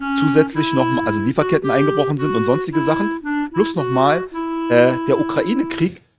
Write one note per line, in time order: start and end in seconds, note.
0.00 0.50 C#4
0.52 1.33 E4
1.35 1.60 F#4
1.60 2.14 G4
2.15 2.68 F#4
2.69 3.21 E4
3.21 3.47 D4
3.51 3.74 E4
3.74 4.27 F#4
4.31 5.89 E4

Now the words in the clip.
zusätzlich nochmal, also Lieferketten eingebrochen sind und sonstige Sachen plus nochmal äh, der Ukraine-Krieg,